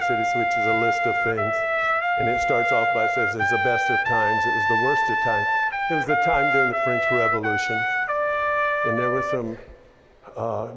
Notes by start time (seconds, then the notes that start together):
0.00 F5
1.36 E5
2.01 F5
3.38 G5
4.04 A5
5.71 G5
6.08 F5
6.72 E5
7.42 F#5
8.07 D5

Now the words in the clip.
Cities, which is a list of things, and it starts off by says it's the best of times, it was the worst of times. It was the time during the French Revolution, and there were some uh,